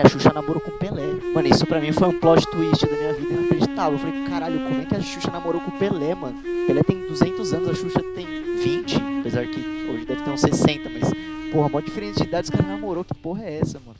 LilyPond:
\new Staff \with { instrumentName = "viola" } { \time 4/4 \tempo 4 = 149 gis'2~ gis'8 fis'8 f'4 | dis'4 f'8 g'8 gis'4 a'4 | f'4 cis'2 c'4 | cis'1 |
f'4 fis'2.~ | fis'8 dis'8 f'4 cis'4 dis'4~ | dis'4 d'4 dis'2~ | dis'2. d'4 | }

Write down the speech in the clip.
a Xuxa namorou com Pelé. Mano, isso pra mim foi um plot twist da minha vida inacreditável. Eu falei, caralho, como é que a Xuxa namorou com o Pelé, mano? Pelé tem 200 anos, a Xuxa tem 20, apesar que hoje deve ter uns 60, mas, porra, mó diferença de idade, os caras namorou, que porra é essa, mano?